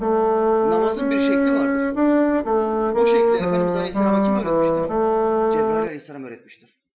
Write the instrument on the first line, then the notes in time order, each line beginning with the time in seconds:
bassoon
0.00 A3
0.95 C#4
1.94 D4
2.44 A3
2.93 A#3
3.38 F3
3.93 G3
4.42 E3
4.87 A3